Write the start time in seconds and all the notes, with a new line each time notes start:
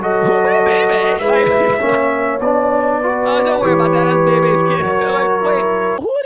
0.00 F#3 F#4 A4 D#5
1.19 G#3 E4 B4 E5
1.79 A#3 C#4 C#5
2.40 B3 D4 D5
3.01 F#4 B4
3.60 E3 G4 C#5
4.79 F#3 F#4 A#4
5.41 E4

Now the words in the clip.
who baby? Baby. Like, Oh, don't worry about that. That's Bebe's kid. like wait, who are?